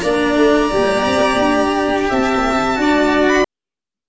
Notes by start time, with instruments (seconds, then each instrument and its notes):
0.00 tuba A#3, cello D4, violin D5 A#5
0.35 tuba A3
0.71 tuba G3, cello G4
1.06 tuba C4
1.39 tuba D4
2.09 tuba C4, violin E5 A5
2.74 tuba D4, cello F#4
2.80 violin D5
3.28 violin B5